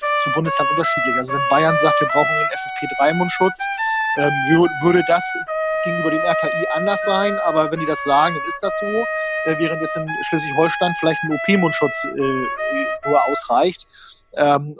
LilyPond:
\new Staff \with { instrumentName = "trumpet" } { \time 4/4 \tempo 4 = 143 d''4 cis''4 e''4 cis''4 | d''4 e''4 fis''2~ | fis''8 g''8 a''4 g''4 fis''4~ | fis''4 dis''2.~ |
dis''2~ dis''8 cis''4.~ | cis''8 dis''2.~ dis''8 | gis''2. e''4~ | e''4 cis''4 dis''4 e''4 | }